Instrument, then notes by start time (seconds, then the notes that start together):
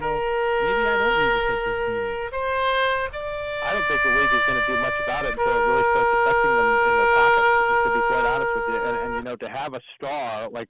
oboe
0.00 A#4
2.31 C5
3.13 D5
5.37 A#4